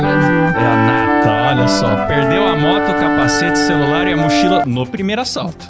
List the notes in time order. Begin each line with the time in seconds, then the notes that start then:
0.00 B3 D4 G4 G5
0.52 C#4 E4 A4
1.03 D4 F#5
1.32 D4
1.55 G3 B4 E5
1.82 C#4
1.95 B3
2.06 A3 C#4 A4
2.57 D3 D4 F#5
4.13 D4 F5